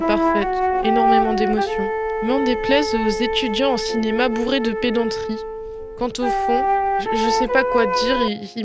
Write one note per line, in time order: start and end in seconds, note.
0.00 0.40 E4
0.40 0.82 F#4
0.82 1.23 G4
1.23 1.54 F#4
1.56 1.66 G4
1.66 6.21 A4
6.21 7.03 G4
7.04 7.46 A4
7.47 8.28 B4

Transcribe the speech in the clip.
parfaite. Énormément d'émotions. M'en déplaise aux étudiants en cinéma bourrés de pédanterie. Quant au fond, je, sais pas quoi dire, il